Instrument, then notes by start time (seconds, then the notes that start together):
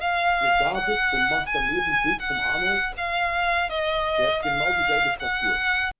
violin
0.00 F5
0.74 F#5
1.45 G#5
2.19 F#5
2.97 F5
3.69 D#5
4.42 F5
5.19 F#5